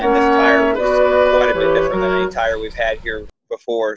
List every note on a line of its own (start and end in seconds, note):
0.00 0.77 A#3
0.00 0.77 C#4
0.00 0.74 C#5
0.00 0.38 F#5
0.38 0.77 E5
0.74 1.53 B3
0.74 1.52 F#4
0.74 1.90 B4
0.74 1.53 D5
1.52 1.91 E3
1.52 1.90 G4
1.52 2.30 C#5
1.90 2.30 F#3
1.90 2.29 F#4
1.90 2.30 A#4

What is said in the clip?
And this tire was, you know, quite a bit different than any tire we've had here before.